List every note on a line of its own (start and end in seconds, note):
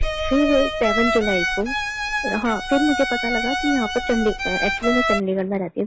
0.02 0.82 D#5
0.82 1.20 E5
1.20 1.61 F#5
1.65 2.44 G#5
2.44 4.38 F#5
4.38 4.79 G5
4.82 5.20 E5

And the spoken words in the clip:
फिर सेवन जुलाई को हाँ फिर मुझे पता लगा कि यहाँ पर चंडीगढ़ एक्चुअली मैं चंडीगढ़ में रहती हूँ